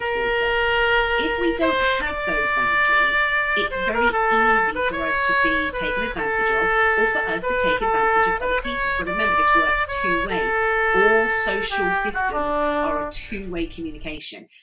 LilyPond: \new Staff \with { instrumentName = "oboe" } { \time 4/4 \tempo 4 = 146 ais'1 | c''4 d''2.~ | d''4 c''8 ais'8 a'4. b'8 | cis''2 b'4 a'4~ |
a'2 b'4 a'4~ | a'8 b'8 cis''4 d''2 | cis''4 a'2.~ | a'8 g'4 fis'8 d'2 | }